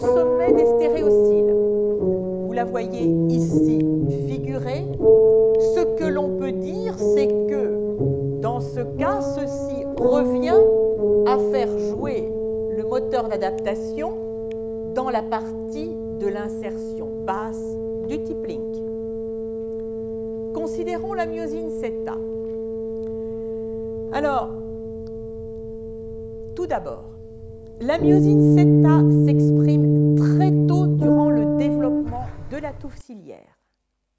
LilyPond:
\new Staff \with { instrumentName = "tuba" } { \time 4/4 \tempo 4 = 60 b8 ais8 gis4 fis4 e8 dis8 | cis4 a4 fis4 gis4 | cis4 cis'4 b8 a8 gis4 | a1~ |
a1~ | a1~ | a1 | d2. d'4 | }